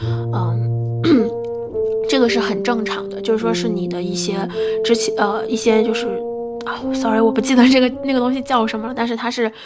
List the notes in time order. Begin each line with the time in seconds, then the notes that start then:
0.00 A#2
1.14 A#3
1.72 A3
2.26 G3
3.41 F3
4.52 A3
5.66 A#3
6.81 C4
7.92 C#4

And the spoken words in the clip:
嗯。这个是很正常的，就是说是你的一些之前呃一些就是 啊，sorry，我不记得这个那个东西叫什么了，但是它是